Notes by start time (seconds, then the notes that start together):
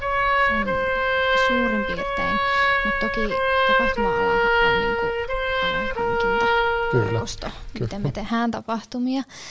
0.00 C#5
0.66 C5
1.96 C#5
3.29 C5
3.95 A#4
5.28 C5
5.95 A#4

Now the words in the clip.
Sen ehkä suurin piirtein, mutta toki tapahtuma-ala on niin kuin verkosto, miten me tehdään tapahtumia,